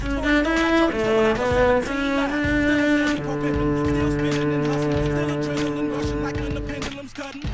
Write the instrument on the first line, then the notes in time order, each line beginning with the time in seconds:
cello
0.01 C#4
0.23 D4
0.44 E4
0.92 A3
1.36 B3
1.86 C#4
2.29 D4
3.17 D3